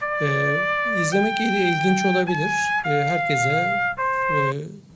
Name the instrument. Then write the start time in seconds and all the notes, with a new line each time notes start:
trumpet
0.00 D5
1.11 G5
2.26 G#5
2.84 F5
3.97 C5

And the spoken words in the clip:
E, izlemek ilginç olabilir. E, herkese e,